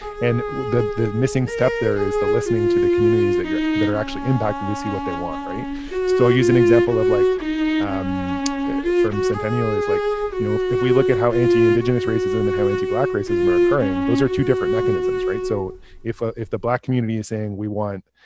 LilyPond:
\new Staff \with { instrumentName = "viola" } { \time 4/4 \tempo 4 = 122 gis'2. ais'4 | gis'4 f'2 dis'4 | cis'1 | fis'4 f'4 fis'4 dis'4 |
cis'2 f'8 fis'8 gis'4~ | gis'4 fis'2 f'4 | fis'2. f'4 | cis'4 fis'2. | }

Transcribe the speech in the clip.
And the the missing step there is the listening to the communities that you're that are actually impacted to see what they want, right? So I'll use an example of like um, eh, from Centennial is like, you know, if, if we look at how anti-indigenous racism and how anti-black racism are occurring, those are two different mechanisms, right? So if uh, if the black community is saying we want,